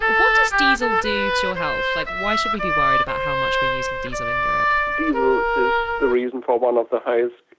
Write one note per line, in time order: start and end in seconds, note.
0.00 0.50 A4
0.50 0.76 G4
0.80 1.03 A4
1.03 1.54 B4
1.55 2.05 C5
2.05 2.57 E5
2.58 3.07 D5
3.07 4.09 C5
4.11 5.13 D5
5.13 6.14 A#4